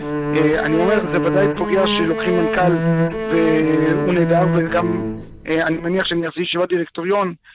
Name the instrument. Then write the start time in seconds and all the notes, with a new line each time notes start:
cello
0.00 D3
0.54 A3
1.04 D3
1.55 G#3
2.07 A3
2.60 E3
3.11 A3
3.61 D3
4.14 E3
4.66 A2